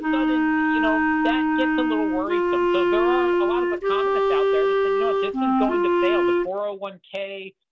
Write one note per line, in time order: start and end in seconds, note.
0.00 2.26 D#4
2.26 3.78 F4
3.81 5.33 G4
5.33 5.69 C4
5.69 6.45 F4